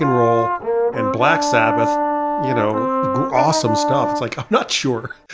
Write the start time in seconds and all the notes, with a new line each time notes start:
0.00 F4
0.62 A#3
0.93 C4
1.18 D4
2.72 C4
3.34 D4
3.48 D#4
3.64 D4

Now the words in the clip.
and roll and Black Sabbath, you know, awesome stuff. It's like I'm not sure